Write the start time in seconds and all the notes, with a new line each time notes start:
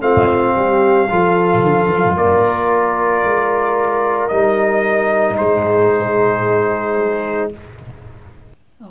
0.00 A3 C4 F4 F5
0.54 G3 G4
1.09 F3 F4 A4
2.16 A#3 A#4 D5
3.23 G#3
4.28 G3 D#4 D#5
5.37 G#3 G#4 C5